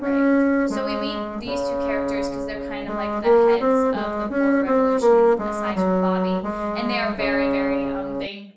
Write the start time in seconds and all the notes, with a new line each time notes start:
0.00 C#4
0.69 G#3
1.45 C#3
2.86 G#3
3.23 A#3
3.59 C4
3.94 G#3
4.29 C#4
4.66 C4
5.00 A#3
5.38 G#3
5.75 F#3
6.43 G#3
7.17 C#3